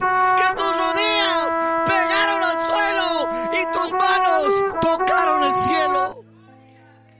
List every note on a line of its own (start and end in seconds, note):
0.01 0.56 F#4
0.56 3.90 E4
3.90 4.43 F#4
4.43 4.70 G4
4.73 4.98 E4
4.98 6.10 F#4